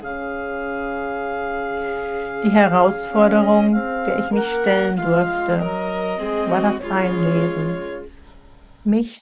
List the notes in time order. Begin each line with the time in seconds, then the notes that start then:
0.00 C#3 C#4 G#4 F5
3.09 C#4
3.38 D#5
3.70 C4 F5
4.30 A#3 A#4 F#5
4.95 G#3 F4 F5
5.56 F#3 A#4 D#5
6.18 G#3 C4 G#4
6.50 F#4
6.79 C#3 G#3 F4 C#5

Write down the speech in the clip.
Die Herausforderung, der ich mich stellen durfte, war das Einlesen, mich